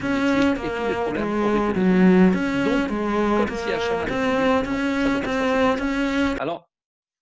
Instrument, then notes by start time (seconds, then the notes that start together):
cello
0.01 C#4
0.56 A#3
1.16 G#3
1.75 F#3
2.33 C#4
2.89 G#3
3.48 A#3
4.09 C4
4.64 C#4
5.24 C4
5.78 C#4